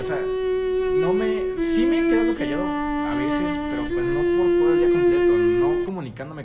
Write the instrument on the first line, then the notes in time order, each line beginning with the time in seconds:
viola
0.00 F#4
1.56 E4
2.37 D4
3.89 F4